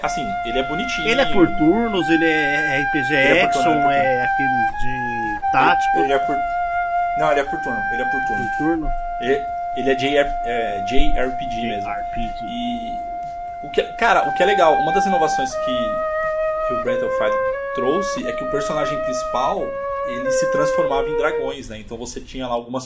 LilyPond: \new Staff \with { instrumentName = "flute" } { \time 4/4 \tempo 4 = 89 f''2. g''4~ | g''4 f''4 g''4 gis''4 | g''4 f''2 g''4~ | g''4 f''2.~ |
f''1~ | f''4 g''2 dis''4~ | dis''4 c''4 cis''4 dis''4~ | dis''4 cis''4 c''4 ais'4 | }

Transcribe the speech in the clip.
assim, ele é bonitinho. Ele é por turnos, ele é RPG Ele é por action, turno, ele é é aqueles de tático Ele, ele é por. Não, ele é por turno. Ele é por turno. por turno. Ele, ele é, JR, é JRPG mesmo. RPG. E o que, cara, o que é legal, uma das inovações que, que o Breath of Fire trouxe é que o personagem principal ele se transformava em dragões, né? Então você tinha lá algumas